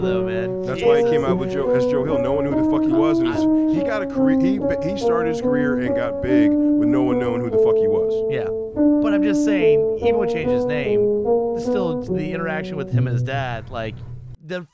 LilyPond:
\new Staff \with { instrumentName = "tuba" } { \time 4/4 \tempo 4 = 144 fis2 ais4 fis4 | b4 cis'4 dis'4 e'4 | dis'4 cis'4 c'4 cis'4 | ais4 b4 cis'4 d'4~ |
d'4 b4 a2~ | a4 d'2 a4 | ais4 b4 gis4 ais4 | b4 fis2 b,4 | }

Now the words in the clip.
though, man. that's why he came out with Joe as Joe Hill. No one knew who the fuck he was, and his, I- he got a career. He he started his career and got big with no one knowing who the fuck he was. Yeah, but I'm just saying, even when he changed his name, still the interaction with him and his dad, like the